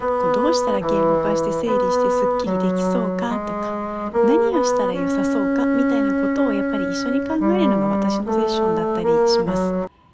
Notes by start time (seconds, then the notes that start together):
0.00 B3
0.81 E3
1.66 B3
2.45 F#3
3.28 G#3
4.12 A#3
4.51 B3
4.92 C#4
7.40 G3
8.26 A3
9.03 A#3
9.45 F#3